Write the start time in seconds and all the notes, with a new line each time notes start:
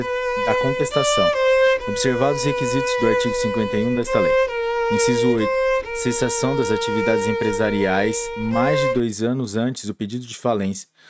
0.01 B4
0.91 D5
1.33 C5
1.79 B4
4.05 C5
4.48 A#4
5.38 C5
5.84 A#4
8.51 C5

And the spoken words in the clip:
da contestação, observados os requisitos do artigo 51 desta lei. Inciso 8, cessação das atividades empresariais mais de dois anos antes do pedido de falência,